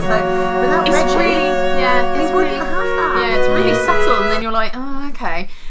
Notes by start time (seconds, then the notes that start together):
0.00 F#3 A#3 F#4 C#5
2.76 F#4 A#4
3.30 B3 B4 D#5
3.57 A#3
3.86 G#3 G#4 E5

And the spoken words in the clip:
So without It's Reggie, really yeah. we wouldn't really, have that. Yeah, it's really subtle, and then you're like, oh, okay.